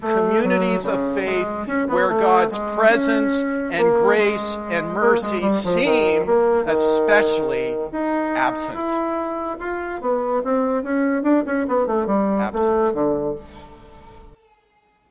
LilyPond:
\new Staff \with { instrumentName = "bassoon" } { \time 4/4 \tempo 4 = 144 a4 fis4 cis4 gis4 | cis'8 b8 a4 gis4 cis'4~ | cis'4 ais4 gis2 | ais8 gis8 g8 f8 dis4 ais4 |
dis2. dis'4~ | dis'4 e'2 f'4 | b4 c'4 cis'4 d'8 cis'8 | b8 a8 g4 a4 d4 | }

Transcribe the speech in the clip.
communities of faith where God's presence and grace and mercy seem especially absent. Absent.